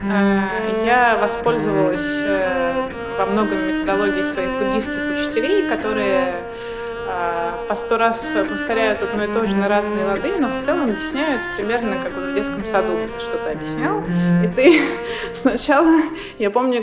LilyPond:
\new Staff \with { instrumentName = "cello" } { \time 4/4 \tempo 4 = 124 g4 a4 ais4 dis4 | d'4 c'4 ais4 dis'4 | d'4 c'4 d'4 dis'4 | c'4 ais2.~ |
ais4 dis'8 d'8 c'8 ais8 gis8 g8 | gis4 ais8 c'8 cis'8 dis'8 f'4 | ais8 c'8 cis'4 a4 ais4 | dis4 f4 ais2 | }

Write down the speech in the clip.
Э, я воспользовалась э, во многом методологией своих буддийских учителей, которые э, по сто раз повторяют одно и то же на разные лады, но в целом объясняют примерно как вот в детском саду бы ты что-то объяснял, и ты сначала, я помню,